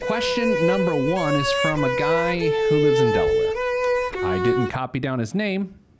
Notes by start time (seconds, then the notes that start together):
0.00 B4
1.16 C#5
1.76 B4
2.39 A4
3.54 B4
4.14 F#4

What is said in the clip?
Question number one is from a guy who lives in Delaware. I didn't copy down his name,